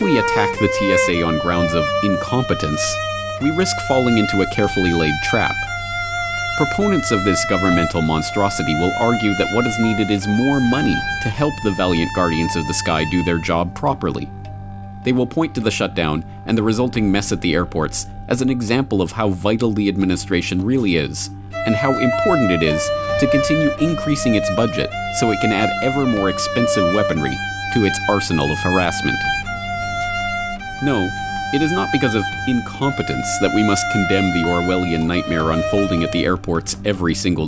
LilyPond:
\new Staff \with { instrumentName = "violin" } { \time 4/4 \tempo 4 = 53 ais'8 c''8 d''4 dis''4 f''4 | g''4 f''4 e''4 f''4~ | f''4 g''4 a''2 | g''1~ |
g''2. e''4 | d''4 dis''4 f''4 d''4 | g''4 gis''8 g''8 f''4 g''4~ | g''4 f''2 dis''4 | }